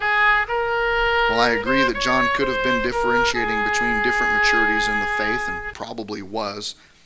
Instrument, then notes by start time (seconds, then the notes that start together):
oboe
0.00 G#4
0.48 A#4
1.65 C5
1.94 C#5
2.40 C5
2.91 A#4
3.33 G#4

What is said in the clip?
While I agree that John could have been differentiating between different maturities in the faith, and probably was,